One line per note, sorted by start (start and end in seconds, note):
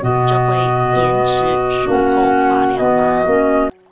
0.00 0.93 B2
0.00 1.85 B3
0.00 3.70 F#4
0.00 1.87 D#5
0.93 1.85 B3
1.87 2.79 A#3
1.87 2.77 C#4
1.87 2.77 F#5
2.77 3.23 B3
2.77 3.25 B3
2.77 3.69 D#5
3.26 3.70 A#3
3.26 3.70 C#4